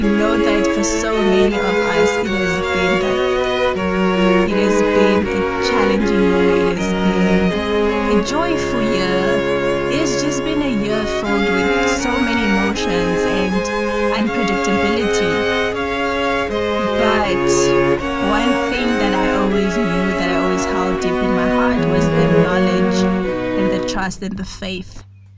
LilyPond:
<<
  \new Staff \with { instrumentName = "violin" } { \time 4/4 \tempo 4 = 80 cis''4. dis''8 f''4 fis''8 f''8 | dis''4 cis''4 b'4 ais'4 | gis'4 dis''4. cis''4.~ | cis''2~ cis''8 dis''8 f''4 |
fis''4 gis''2 f''4 | fis''4 f''4 dis''4 cis''4 | fis''2 e''2 | dis''4 cis''2 b'4 | }
  \new Staff \with { instrumentName = "violin" } { \time 4/4 gis'4 a'4 b'4 cis''4~ | cis''8 b'8 ais'4 gis'4 fis'4 | f'4 ais'4 gis'4 f'4~ | f'2~ f'8 fis'8 gis'4 |
ais'4 gis'4 c''4 cis''4 | dis''4 cis''4 c''4 gis'4 | cis''4 gis'2 fis'4~ | fis'4 gis'4 fis'2 | }
  \new Staff \with { instrumentName = "viola" } { \time 4/4 e'4. fis'8 gis'4 fis'4~ | fis'4. f'8 dis'4 cis'4~ | cis'2 c'4 gis4~ | gis2. cis'4~ |
cis'4 dis'4 gis'2~ | gis'2~ gis'8 fis'8 f'4 | cis'4 dis'4 cis'2 | b4. ais16 gis16 ais4 dis'4 | }
  \new Staff \with { instrumentName = "cello" } { \time 4/4 cis'4 a4 gis4 ais4 | b4 fis4 gis4 ais8 b8 | cis'4 fis4 gis4 cis4~ | cis2. cis'8 c'8 |
ais4 c'4 gis4 cis'4 | c'4 cis'4 gis4 cis4 | ais4 c'4 cis'4 ais4 | b4 e4 fis4 b,4 | }
>>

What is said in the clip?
know that for so many of us, it has been that it has been a challenging year. It has been a joyful year. It has just been a year filled with so many emotions and unpredictability. But one thing that I always knew, that I always held deep in my heart, was the knowledge and the trust and the faith